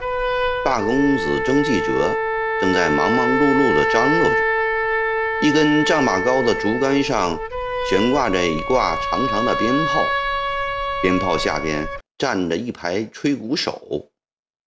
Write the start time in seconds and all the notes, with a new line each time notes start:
0.00 B4
0.78 A4
7.50 B4
8.23 C#5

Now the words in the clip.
大公子曾纪哲。正在忙忙碌碌地张罗着，一根丈把高的竹竿上悬挂着一挂长长的鞭炮，鞭炮下边站着一排吹鼓手。